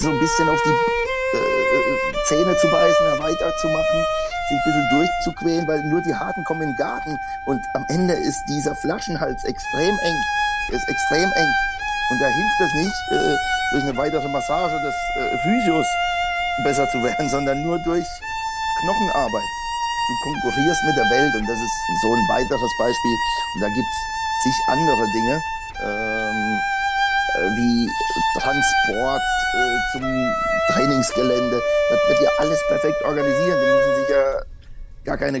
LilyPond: \new Staff \with { instrumentName = "violin" } { \time 4/4 \tempo 4 = 56 ais'4 c''4 d''4 dis''4 | f''4 g''2.~ | g''4 gis''4 g''4 gis''4 | fis''4 f''2.~ |
f''4 a''4 ais''4 g''4 | a''4 ais''4 a''2 | g''2 a''8 g''8 fis''4 | e''4 d''2 cis''4 | }